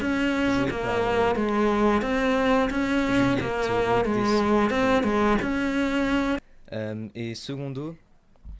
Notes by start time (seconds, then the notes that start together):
0.00 C#4
0.70 A#3
1.35 G#3
2.02 C4
2.70 C#4
3.40 A#3
4.05 G#3
4.70 C4
5.03 G#3
5.41 C#4